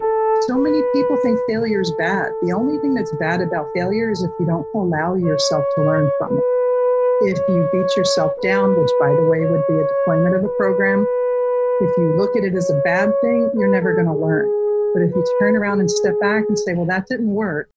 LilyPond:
\new Staff \with { instrumentName = "horn" } { \time 4/4 \tempo 4 = 115 a'4 b'2 a'4~ | a'1~ | a'2 cis''2 | b'2 cis''2 |
b'2 cis''2 | b'1 | cis''2 b'8 a'8 gis'4~ | gis'4 b'4 gis'2 | }